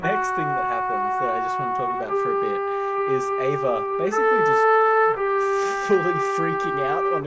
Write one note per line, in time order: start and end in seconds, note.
0.02 2.08 F#4
2.08 4.11 G4
4.11 5.14 A4
5.16 7.23 G4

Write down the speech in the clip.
next thing that happens that I just want to talk about for a bit is Eva basically just fully freaking out on